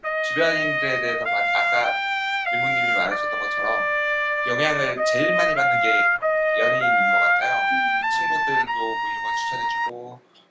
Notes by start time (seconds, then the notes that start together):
0.03 D#5
1.25 F5
1.84 G5
2.45 F5
3.10 D5
4.96 D#5
5.55 F5
6.21 D#5
6.80 F5
7.41 G5
8.02 A5
8.66 A#5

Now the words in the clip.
주변인들에 대해서 말- 아까 일모님이 말하셨던 것처럼 영향을 제일 많이 받는 게 연예인인 것 같아요. 음. 친구들도 뭐 이런 거 추천해주고